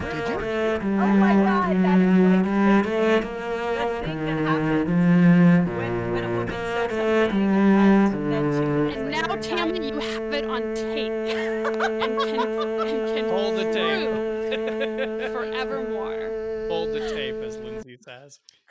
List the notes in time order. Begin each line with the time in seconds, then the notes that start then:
0.00 A#3
0.40 A3
0.81 G3
1.63 F#3
2.44 G3
2.84 A3
3.22 A#3
4.05 D#3
4.86 F3
5.65 A#2
6.50 A#3
6.89 A3
7.30 G3
8.12 D3
8.94 A3